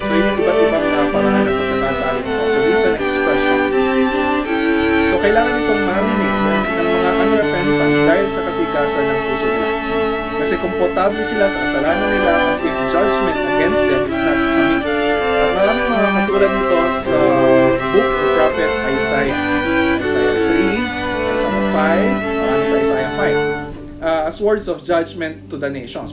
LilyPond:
<<
  \new Staff \with { instrumentName = "violin" } { \time 4/4 \tempo 4 = 81 d''2 e''4 fis''4 | g''4 a''4 g''4 fis''4 | e''2 fis''4 e''4~ | e''2. fis''4 |
g''4 a''2 g''4 | f''4 g''4 e''4 c''4 | e''4 fis''4 g''4 fis''4~ | fis''4 e''2 fis''4 | }
  \new Staff \with { instrumentName = "violin" } { \time 4/4 b'8 a'8 g'2 a'4 | g'2 a'2 | b'4 a'2.~ | a'1 |
d''4 e''4 d''4 e''4 | d''2 c''4 g'4 | c''2 b'4 a'4 | b'2 a'2 | }
  \new Staff \with { instrumentName = "viola" } { \time 4/4 g'4 d'8 b8 c'2 | d'4 c'8 d'8 e'4 d'4~ | d'4 cis'4 d'4 cis'4~ | cis'2. d'4~ |
d'4 g'4 fis'4 e'4 | a'4 g'2 e'4 | g'4 a'4 d'8 e'8 fis'8 e'8 | d'2 cis'4 a4 | }
  \new Staff \with { instrumentName = "cello" } { \time 4/4 g8 a8 b8 g8 c'8 b8 a4 | b4 c'4 cis'4 d'4 | g4 a4 d4 a4~ | a2. d'4 |
b4 c'4 d'4 cis'4 | d'8 c'8 b8 g8 c'4 c4 | c'8 b8 a4 b8 cis'8 d'8 cis'8 | b8 a8 g4 a4 d4 | }
>>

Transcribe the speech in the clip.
So yun yung iba't ibang uh, paraan ng pagkakasali nito. So this is an expression So, kailangan itong marinig ng mga unrepentant dahil sa katigasan ng puso nila. Kasi komportable sila sa kasalanan nila as if judgment against them is not coming. At maraming mga katulad nito sa book ni Prophet Isaiah. Isaiah 3, Isaiah 5, marami sa Isaiah 5. Uh, as words of judgment to the nations.